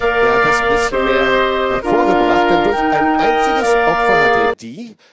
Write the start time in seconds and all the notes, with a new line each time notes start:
0.00 A#3 A#4 D5 F5
0.90 C4 G4 C5 D#5
1.82 D4 F4 A#4 F5
2.72 D#4 G5
3.18 A#4 D#5
3.61 A#3 D5 F5
4.08 G#4